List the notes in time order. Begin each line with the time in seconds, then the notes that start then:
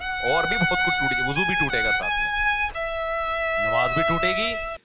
0.00 F#5
1.35 G#5
1.69 F#5
2.02 G#5
2.74 E5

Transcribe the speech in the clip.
اور بھی بہت کچھ وزو بھی ٹوٹے گا ساتھ میں نماز بھی ٹوٹے گی